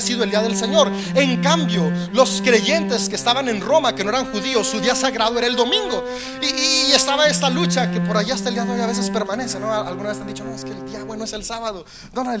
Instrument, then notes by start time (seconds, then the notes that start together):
cello
0.00 G3
1.04 F3
2.08 G3
3.11 C3
4.14 C4
5.18 B3
6.22 C4
7.24 F3
8.29 G3
9.30 C3